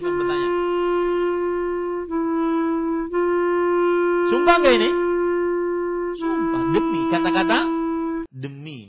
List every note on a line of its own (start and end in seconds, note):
0.00 2.07 F4
2.07 3.10 E4
3.10 6.18 F4
6.18 8.25 E4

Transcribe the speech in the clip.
yang bertanya. Sumpah nggak ini? Sumpah demi kata-kata demi